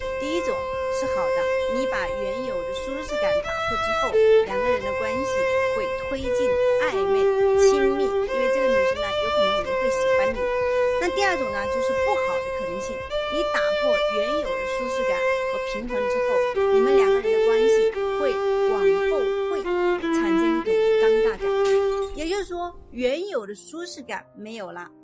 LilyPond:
\new Staff \with { instrumentName = "violin" } { \time 4/4 \tempo 4 = 87 c''1~ | c''8 d''8 e''4 a'8 b'8 c''4~ | c''4 b'4 g'2 | c''4 d''4 c''4 b'4 |
c''2. d''4~ | d''4 c''2 b'4 | g'4 a'4 g'2~ | g'8 f'8 e'4 a'4 g'4 | }